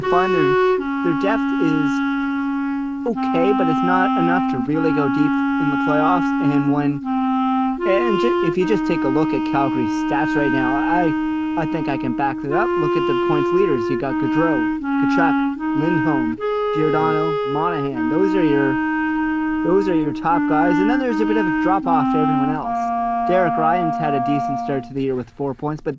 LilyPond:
\new Staff \with { instrumentName = "clarinet" } { \time 4/4 \tempo 4 = 77 fis'4 cis'2. | c'2 cis'2~ | cis'4 c'4 f'4 dis'4~ | dis'1 |
f'2 dis'4 cis'4 | dis'4 gis'2 dis'4~ | dis'2 d'4 dis'4 | c'4 ais2. | }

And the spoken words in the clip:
find their their depth is okay, but it's not enough to really go deep in the playoffs. And when and j- if you just take a look at Calgary's stats right now, I I think I can back that up. Look at their points leaders. You got Gaudreau, Tkachuk, Lindholm, Giordano, mm-hmm. Monahan. Those are your those are your top guys, and then there's a bit of a drop off to everyone else. Derek Ryan's had a decent start to the year with four points, but